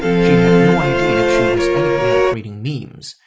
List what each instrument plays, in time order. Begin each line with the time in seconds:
0.00 cello F3, viola C4, violin A4 F5
0.77 cello A3, viola F4, violin C5
1.55 cello A#3, violin A#4 C#5
1.98 viola F#4